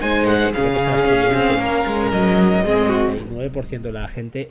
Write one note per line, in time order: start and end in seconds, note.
0.00 0.54 G#3
0.00 0.53 D#4
0.00 0.54 C5
0.00 0.25 G#5
0.25 0.52 F#5
0.53 1.04 C#3
0.53 2.64 C#4
0.53 1.59 G#4
0.53 2.11 F5
1.04 1.31 C#4
1.33 1.58 C4
1.58 1.84 A#3
1.58 2.64 A#4
1.86 2.12 G#3
2.11 2.64 F#3
2.11 3.16 D#5
2.64 3.17 G#3
2.64 3.17 C4
2.64 2.88 G#4
2.88 3.14 F#4